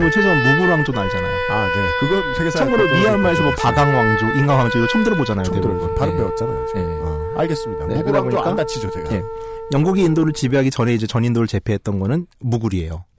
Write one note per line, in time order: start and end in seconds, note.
0.00 0.88 A4
0.92 2.66 B4
2.66 3.11 C5
3.12 3.57 B4
3.57 4.47 A4
4.49 5.36 B4
5.36 10.51 A4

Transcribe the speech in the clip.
뭐, 최소한 무구랑조는 알잖아요. 아, 네. 그건 세계사. 참고로 미얀마에서 뭐 바당왕조, 잉하왕조 이거 처음 들어보잖아요, 처음 대부분. 들어요. 발음 예. 배웠잖아요, 지금. 예. 어, 알겠습니다. 네, 보니까 안 다치죠, 제가. 예. 영국이 인도를 지배하기 전에 이제 전인도를 제패했던 거는 무굴이에요.